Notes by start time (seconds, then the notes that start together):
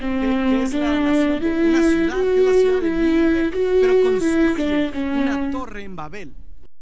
0.00 C4
0.72 D4
1.41 E4
2.12 F#4
2.81 E4
3.52 F#4
4.20 E4
4.56 D4
4.93 C#4